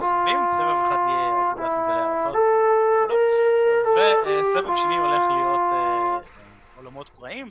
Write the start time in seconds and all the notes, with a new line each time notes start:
0.00 F4
1.57 E4
2.33 A4
3.09 A#4
3.84 A4
4.25 G4
4.67 F4